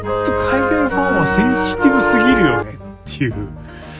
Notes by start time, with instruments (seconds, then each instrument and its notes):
0.00 bassoon G#3, oboe D#4, clarinet G#4
0.07 flute C5
0.48 oboe F4
0.87 bassoon F#3, clarinet C#4, oboe F#4, flute A#4
1.30 clarinet D#4
1.77 bassoon D3, clarinet F4, oboe F4
2.21 flute G#4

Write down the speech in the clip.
と海外ファンはセンシティブすぎるよねっていう